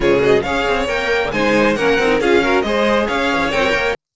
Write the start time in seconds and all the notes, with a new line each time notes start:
0.00 C#3 F4 G#4 C#5
0.19 F#4 D#5
0.42 C#4 G#4 C#5 F5
0.67 C4
0.87 A#3 A#4 G5
1.31 G#3 D#4 C5 G#5
1.74 A#3 C#4 A#4 F#5
1.98 C4 D#4
2.20 C#4 F4 G#4 F5
2.42 F#4 A#4
2.61 G#3 G#4 C5 D#5
3.07 C#4 C#5 F5
3.51 C4 A#4 G5
3.73 A#3